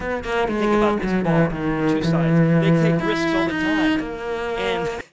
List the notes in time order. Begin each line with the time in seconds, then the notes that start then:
0.00 B3
0.24 A#3
0.48 G#3
1.02 F#3
1.25 E3
1.50 D#3
2.03 E3
2.99 E4
3.49 D#4
3.99 A#3